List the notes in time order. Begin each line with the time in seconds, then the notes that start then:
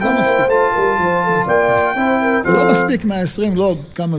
0.00 C4 E4 C5 G5
0.26 A#3
0.47 A3 F4 A5
0.72 G3 A#4
0.98 F3 C5
1.24 A4
1.45 A#3 D5 G5
1.95 C4 E4 C5
2.21 A#4
2.43 F3 C4 A4 F5